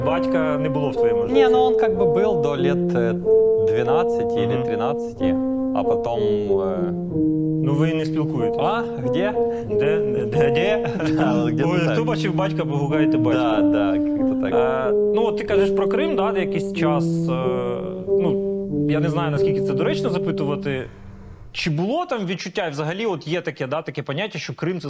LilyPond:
\new Staff \with { instrumentName = "tuba" } { \time 4/4 \tempo 4 = 93 c'4. ais8 a4 ais4 | f4 a4 ais2 | c'4 ais8 gis8 g8 f8 dis4~ | dis4 ais4 b8 ais8 gis4 |
ais4 dis2. | dis'4 d'4 c'8 ais8 gis4 | g2 e4 fis4 | g4 d4 g2 | }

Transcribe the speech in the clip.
Батька не було в твоєму житті. Не, ну он как бы был до лет э, 12 или Мгм. 13, а потом... э, Ну ви не спілкуєтесь. А, где? Де? Де? Де? де? Да, где-то Ой, так. Хто бачив батька, погукайте батька. Да, да, как-то так. Е, ну, от ти кажеш про Крим, да, де якийсь час. Е, ну, я не знаю, наскільки це доречно запитувати. Чи було там відчуття, і взагалі от є таке, да, таке поняття, що Крим це